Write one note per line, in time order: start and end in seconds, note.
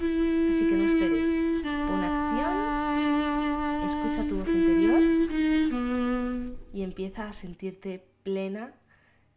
0.00 1.63 E4
1.63 4.43 D4
4.46 5.29 E4
5.29 5.70 D#4
5.70 6.53 B3